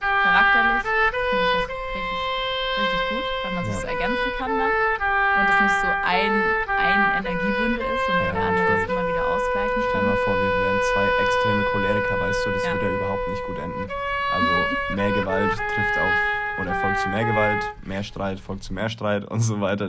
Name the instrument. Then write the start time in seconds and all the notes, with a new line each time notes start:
oboe
0.01 G4
0.84 A4
1.12 B4
1.68 C5
3.86 B4
4.45 A4
4.99 G4
6.11 A4
6.66 G4
7.24 B4
7.79 C5
8.33 A4
8.88 B4
13.88 C#5
14.97 B4
15.28 A4
15.57 G#4
16.67 G4
17.20 G#4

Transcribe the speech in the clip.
Charakterlich finde ich das richtig, richtig gut, weil man sich ja. so ergänzen kann dann. Und das nicht so ein, ein Energiebündel ist, sondern ja, der andere natürlich. das immer wieder ausgleichen kann. Stell dir mal vor, wir wären zwei extreme Choleriker, weißt du, das ja. würde ja überhaupt nicht gut enden. Also mehr Gewalt trifft auf oder folgt zu mehr Gewalt, mehr Streit folgt zu mehr Streit und so weiter.